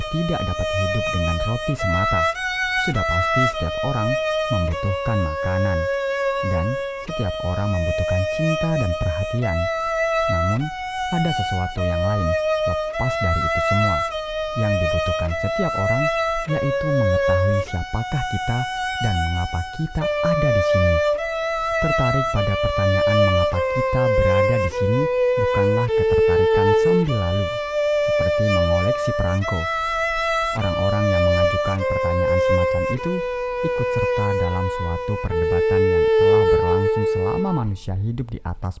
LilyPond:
\new Staff \with { instrumentName = "violin" } { \time 4/4 \tempo 4 = 51 dis''4. e''8 fis''8 e''8 dis''4 | cis''2 dis''2 | e''4 fis''4 dis''4 e''4 | dis''4 e''4 cis''4 fis''4~ |
fis''4 d''4 e''4 d''4 | c''4 b'4 a'4 d''4~ | d''4 e''4 d''4 c''4 | b'2 a'2 | }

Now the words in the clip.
tidak dapat hidup dengan roti semata. Sudah pasti setiap orang membutuhkan makanan, dan setiap orang membutuhkan cinta dan perhatian. Namun, ada sesuatu yang lain lepas dari itu semua yang dibutuhkan setiap orang, yaitu mengetahui siapakah kita dan mengapa kita ada di sini. Tertarik pada pertanyaan mengapa kita berada di sini bukanlah ketertarikan sambil lalu, seperti mengoleksi perangko. Orang-orang yang mengajukan pertanyaan semacam itu ikut serta dalam suatu perdebatan yang telah berlangsung selama manusia hidup di atas